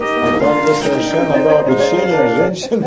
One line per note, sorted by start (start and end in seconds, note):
0.00 0.38 D#4
0.00 0.41 G4
0.00 1.24 A#4
0.00 0.40 D#5
0.40 0.83 D4
0.40 0.83 F4
0.40 0.81 F5
0.81 1.04 D#4
0.81 2.08 D#4
0.81 1.64 G5
1.04 1.25 D4
1.25 1.45 C4
1.25 2.09 C5
1.45 1.66 A#3
1.67 2.08 G#3
1.67 2.50 F5
2.09 2.50 A#3
2.09 2.50 D4
2.09 2.30 A#4
2.30 2.50 G#4